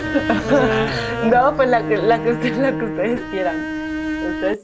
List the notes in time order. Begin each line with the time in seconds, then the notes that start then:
0.00 D#4
0.42 A3
0.88 A#3
1.33 D#3
3.18 D#4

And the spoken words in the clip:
No, pasa nada, ¿no? pues la que, la, que usted, la que ustedes quieran. Ustedes